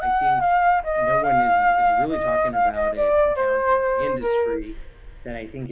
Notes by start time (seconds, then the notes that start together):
0.00 F#5
0.40 F5
0.83 D#5
1.23 F5
2.09 D#5
2.52 F5
2.73 D#5
2.95 D5
3.35 C5
4.20 A#4